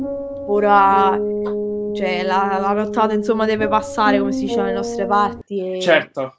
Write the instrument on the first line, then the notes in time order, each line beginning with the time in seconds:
tuba
0.00 C#4
0.90 G#3
3.59 C#4
4.04 C4
4.48 A#3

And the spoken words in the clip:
ora cioè la, la nottata insomma deve passare come si dice alle nostre parti e certo.